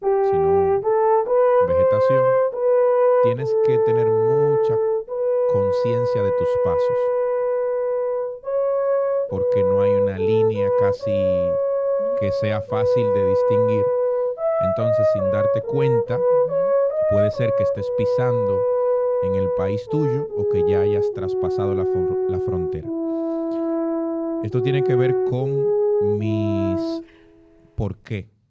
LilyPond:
\new Staff \with { instrumentName = "horn" } { \time 4/4 \tempo 4 = 71 g'4 a'8 b'8 c''4 b'4 | a'2 b'2~ | b'2 cis''4 b'4 | a'8 b'8 cis''2 b'4~ |
b'4 e''8 dis''8 cis''8 ais'8 b'8 cis''8 | dis''8 cis''8 b'2~ b'8 a'8 | gis'4 fis'2 e'4~ | e'4 fis'4 gis'4 e'4 | }